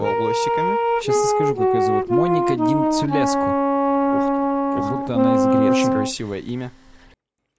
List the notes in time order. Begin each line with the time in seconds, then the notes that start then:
0.00 A#4
1.03 G#4
1.53 F#4
2.04 F4
2.56 D#4
3.05 C#4
5.11 C4